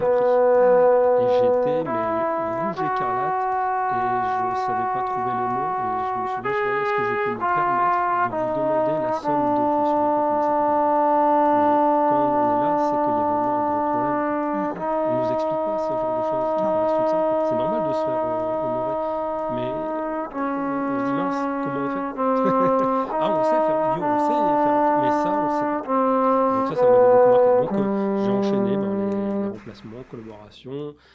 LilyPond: \new Staff \with { instrumentName = "trombone" } { \time 4/4 \tempo 4 = 65 b2 e'4 fis'4~ | fis'2. gis'4 | f'4 dis'4 d'2~ | d'1 |
dis'1~ | dis'2 cis'2 | c'4 dis'4 d'2 | c'4 b4 g2 | }